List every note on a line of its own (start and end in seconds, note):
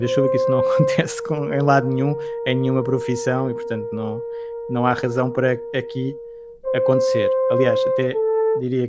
0.00 1.01 C5
1.01 6.60 A#4
6.63 8.11 C5
8.11 8.62 A4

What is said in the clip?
da chuva, que isso não acontece com, em lado nenhum, em nenhuma profissão, e portanto não, não há razão para aqui acontecer. Aliás, até diria